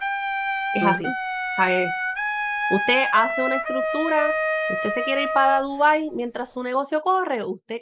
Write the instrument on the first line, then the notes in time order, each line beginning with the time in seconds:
trumpet
0.00 G5
1.03 F#5
2.15 G#5
3.14 E5
3.64 D#5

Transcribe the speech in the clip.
Es así. ¿Sabe? Usted hace una estructura usted se quiere ir para Dubai mientras su negocio corre, usted